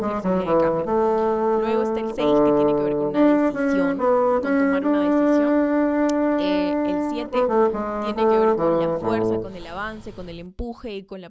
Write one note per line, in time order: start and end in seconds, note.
0.00 0.21 G#3
0.23 0.44 F#3
0.44 0.85 E3
0.85 2.14 A3
2.17 3.12 D3
3.12 3.53 D4
3.53 3.95 C#4
3.98 4.41 B3
4.41 4.81 C#4
4.81 7.28 D4
7.32 7.47 B3
7.47 7.69 A3
7.72 8.15 G#3
8.15 8.56 A3
8.56 8.99 E3
9.00 9.43 A2